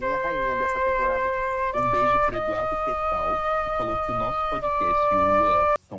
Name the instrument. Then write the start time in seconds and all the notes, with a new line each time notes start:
flute
0.01 C5
1.73 D5
2.31 D#5
4.62 D5